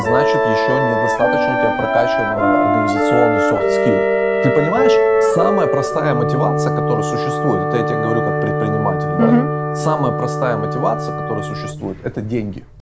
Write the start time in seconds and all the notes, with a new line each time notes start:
0.00 A3 E4 C#5 A5
1.18 B3 D4 D5 G5
1.77 C#4 E4 E5
2.37 D4 F4 F5
2.95 A4 D5
3.54 G3 A#4 E5
4.74 A3 A4 C#5
5.31 G4 D5
5.89 D3 F#4 A4